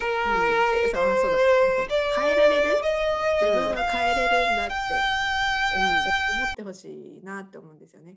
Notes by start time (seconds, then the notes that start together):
0.00 A#4
0.94 C5
1.89 D5
2.82 D#5
3.76 F5
4.69 G5